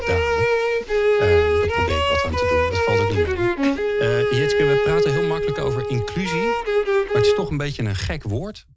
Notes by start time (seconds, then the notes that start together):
0.00 A#4
0.88 G#4
1.68 A#4
1.88 C#5
2.32 B4
2.70 A#4
3.15 G#4
3.26 F#4
3.36 F4
3.57 C#4
3.75 G#4
6.23 A#4
6.65 G#4
6.85 G4
7.08 G#4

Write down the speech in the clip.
dame. Um, daar probeer ik wat aan te doen, maar dat valt ook niet mee. Uh, Jitske, we praten heel makkelijk over inclusie, maar het is toch een beetje een gek woord.